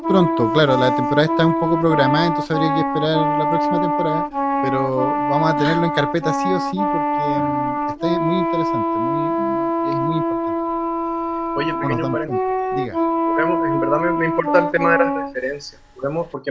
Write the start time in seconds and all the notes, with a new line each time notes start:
0.00 E4
0.62 D4
1.23 E4
1.85 D4
2.47 C#4
3.09 D4
4.29 C#4
4.93 D4
6.17 C#4
6.73 D4
7.96 E4
12.25 F#4
12.88 E4
14.41 D4
14.72 C#4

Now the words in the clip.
pronto. Claro, la temporada está un poco programada, entonces habría que esperar la próxima temporada, pero vamos a tenerlo en carpeta sí o sí porque mm, está muy interesante, muy, y es muy importante. Oye, pequeño Diga. En verdad me, importa el tema de las referencias, porque